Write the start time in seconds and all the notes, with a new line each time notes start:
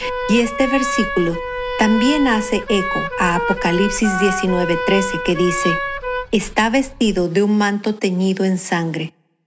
0.00 B4
0.42 C#5
1.32 B4
2.66 C#5
3.10 B4
3.34 A#4
3.55 B4
4.02 F#4
4.46 B4
5.34 C#5
6.02 B4